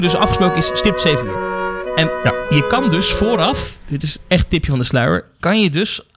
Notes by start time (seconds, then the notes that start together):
0.00 A#3 F#4 C#5 F#5
0.61 B3 D#5
0.93 B4
1.23 F#3 A#4 C#5
1.83 B3 B4 D#5
2.44 G#3 G#4 B4
2.74 F#3
3.07 F3 C#5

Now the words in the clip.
Dus afgesproken is stipt 7 uur. En Ja. je kan dus vooraf, dit is echt tipje van de sluier, kan je dus